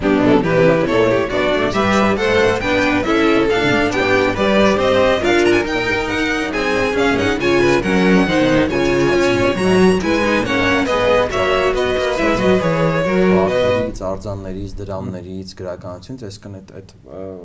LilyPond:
<<
  \new Staff \with { instrumentName = "violin" } { \time 4/4 \tempo 4 = 138 g'8 a'8 b'4 cis''4 d''4 | e''4 fis''4 g''4 e''4 | f''4 g''4 d''4 dis''4 | f''8 ais''16 gis''16 g''4 fis''4 gis''4 |
f''8 fis''8 gis''4 fis''2 | gis''2 ais''4 gis''4 | fis''4 dis''4 e''4 dis''4 | e''8 dis''8 cis''2 dis''4 | }
  \new Staff \with { instrumentName = "violin" } { \time 4/4 d'4 g'4 a'8 g'8 fis'4 | b'4 c''4 b'4 a'4~ | a'4 g'4 b'4 c''4 | ais'2. gis'4~ |
gis'4 cis''8 b'8 ais'4 c''4 | cis''2. b'4 | cis''4 b'4 cis''4 b'4~ | b'2 ais'4 b'4 | }
  \new Staff \with { instrumentName = "viola" } { \time 4/4 b4 e'2 d'4 | g'4 a'4 d'4 e'4 | d'2 g'2 | f'4 dis'2. |
cis'8 dis'8 f'4 cis'4 dis'4 | f'2 fis'4 e'8 dis'8 | cis'4 gis'4 fis'2 | e'8 fis'8 gis'4 fis'2 | }
  \new Staff \with { instrumentName = "cello" } { \time 4/4 g8 fis8 e4 a4 b8 a8 | g4 a4 b4 cis'4 | d'4 b4 g4 c'4 | d'4 dis'2 c'4 |
cis'4 cis4 fis4 dis4 | cis4 cis'4 fis4 gis4 | ais4 b4 ais4 b8 ais8 | gis8 fis8 e4 fis4 b,4 | }
>>